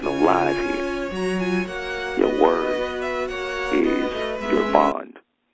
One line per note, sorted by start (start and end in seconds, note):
0.00 0.56 C#3
0.00 1.09 F4
0.00 2.19 C#5
0.00 1.11 G#5
0.58 1.11 C#4
1.11 1.65 F#3
1.11 1.38 F#4
1.11 1.39 A#5
1.39 1.66 F4
1.39 1.66 G#5
1.65 2.20 A#3
1.65 4.40 F#4
1.65 2.21 F#5
2.19 3.29 B3
2.19 3.28 B4
2.19 3.01 D#5
3.01 3.27 E5
3.27 3.83 A#3
3.27 3.84 C#5
3.27 3.82 F#5
3.83 4.12 B3
3.83 4.92 B4
3.83 4.37 D#5
4.12 4.39 A3
4.39 4.92 G#3
4.39 4.66 B3
4.39 4.92 E5
4.66 4.92 C#4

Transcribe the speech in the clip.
no lies here. Your word is your bond.